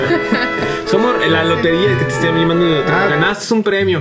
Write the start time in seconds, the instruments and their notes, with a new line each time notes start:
0.00 tuba G#3, cello E4, trumpet B4, oboe E5
0.84 tuba A3, trumpet A4, oboe C#5
1.64 tuba B3, cello G#4, oboe B4, trumpet D5
2.11 oboe A4
2.50 tuba C#4, cello A4, trumpet C#5, oboe E5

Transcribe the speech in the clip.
Somos la lotería que te estén llamando de lotería. Ah. Ganaste un premio.